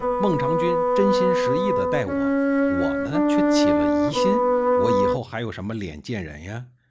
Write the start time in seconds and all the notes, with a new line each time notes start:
0.00 B3
2.05 C#4
3.11 D4
4.12 B3